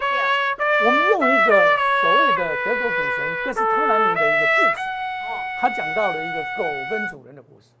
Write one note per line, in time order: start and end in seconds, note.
0.00 0.58 C#5
0.58 1.18 D5
1.20 1.50 E5
1.50 1.77 D5
1.77 2.36 C#5
2.36 3.55 B4
3.56 4.15 A4
4.15 4.74 E5
4.76 7.14 F#5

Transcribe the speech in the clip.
第二，我们用一个所谓的德国股神哥斯特兰尼的一个故事，哦，他讲到了一个狗跟主人的故事。